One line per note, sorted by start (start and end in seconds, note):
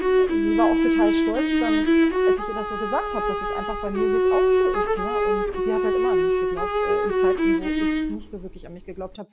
0.00 0.26 F#4
0.29 1.34 E4
1.34 1.85 D#4
1.85 2.11 E4
2.11 2.37 F#4
2.37 3.95 G#4
3.95 4.74 F#4
4.74 4.86 G#4
4.86 4.96 A4
4.96 5.49 G#4
5.54 6.56 F#4
6.56 7.09 G#4
7.09 7.35 F#4
7.38 7.61 E4
7.61 8.14 D#4